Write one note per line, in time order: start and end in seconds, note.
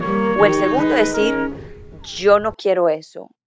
0.00 0.39 G3
0.00 0.38 A#3
0.00 0.39 A#4
0.00 0.75 C#5
0.38 0.76 D#3
0.38 1.13 D#4
0.38 0.76 G4
0.76 1.51 G#3
0.76 1.53 D#4
0.76 1.13 B4
1.13 1.54 C#4
1.13 1.50 A#4